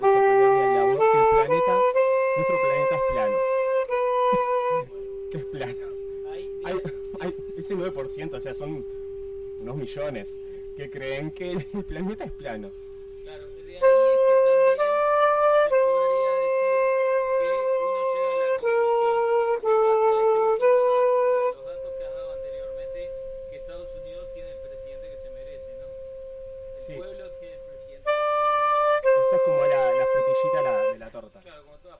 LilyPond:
\new Staff \with { instrumentName = "saxophone" } { \time 4/4 \tempo 4 = 62 g'4 a'8 b'8 c''2 | b'4 g'2.~ | g'1~ | g'2~ g'16 c''4 d''8.~ |
d''16 c''2. ais'8.~ | ais'16 a'4 b'4 c''4.~ c''16~ | c''1~ | c''4 d''4 c''2 | }